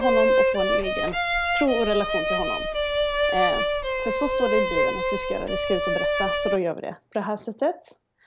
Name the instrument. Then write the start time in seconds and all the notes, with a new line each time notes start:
violin
0.00 C5
0.54 D5
0.83 D#5
1.12 F5
1.67 D#5
2.74 D5
3.82 C5
5.47 D5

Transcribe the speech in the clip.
honom och få en egen tro och relation till honom. Eh, för så står det i Bibeln att vi ska göra, vi ska ut och berätta, så då gör vi det på det här sättet.